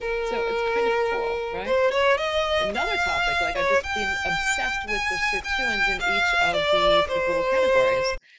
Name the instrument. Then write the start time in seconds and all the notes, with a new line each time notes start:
violin
0.00 A#4
1.65 C5
1.91 C#5
2.17 D#5
2.74 F5
3.55 C#5
3.83 G5
4.87 G#5
5.44 G5
6.00 F5
6.53 D5
7.08 C5